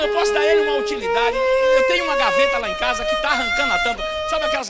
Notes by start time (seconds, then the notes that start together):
0.01 G#4
1.00 A#4
1.32 C5
1.97 C#5
2.63 D#5
3.28 F5
3.97 D#5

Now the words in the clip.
eu posso dar ele uma utilidade. Eu tenho uma gaveta lá em casa que está arrancando a tampa. Sabe aquelas